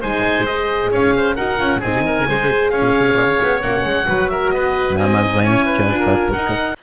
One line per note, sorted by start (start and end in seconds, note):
0.00 0.91 G#3
0.00 0.45 D#4
0.00 0.90 C5
0.00 0.45 G#5
0.45 1.35 G#4
0.45 0.90 D#5
0.91 1.37 C#4
0.91 1.13 C#5
0.91 1.35 F5
1.16 1.35 C5
1.35 1.59 D#4
1.35 1.57 F#4
1.35 1.79 A#4
1.35 1.80 F#5
1.57 1.80 C#4
1.57 1.80 F4
1.79 2.25 C4
1.79 2.26 D#4
1.79 2.02 G#4
1.79 2.70 G#5
2.05 2.28 A#4
2.26 2.72 G#3
2.26 3.61 G#4
2.26 2.72 C5
2.70 3.39 C#4
2.70 4.07 C#5
2.70 3.60 F5
3.42 3.61 B3
3.61 3.84 A#3
3.61 4.05 C#4
3.61 4.28 F#5
3.84 4.06 G#3
4.05 4.52 F#3
4.05 5.18 F#4
4.05 4.30 B4
4.28 4.53 A#4
4.28 4.50 E5
4.50 4.97 B3
4.50 4.98 B4
4.50 4.95 D#5
4.96 5.42 C4
4.96 5.43 D#5
4.96 6.32 G#5
5.20 5.43 D#4
5.43 5.88 C#4
5.43 5.89 E4
5.43 5.65 C#5
5.65 5.99 B4
5.88 6.33 D4
5.88 6.35 F4
5.99 6.75 A#4
6.32 6.75 D#4
6.32 6.75 F#5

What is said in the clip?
updates de la vida. Y pues sí, yo creo que con esto cerramos. ¿Algo más? Nada más vayan a escuchar Pad Podcast.